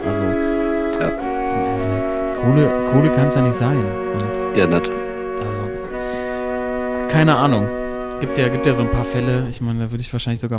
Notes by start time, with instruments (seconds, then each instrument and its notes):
0.00 double bass C#4, viola E4, clarinet G#4, flute E5
1.18 double bass A#3, viola C#4, clarinet F#4, flute F#5
1.78 flute E5
2.34 double bass B3, viola B3, flute D#5
3.51 double bass F#3, viola A#3, flute C#5
5.88 double bass B3, viola B3, flute D#5
8.24 double bass A#3, viola C#4, flute C#5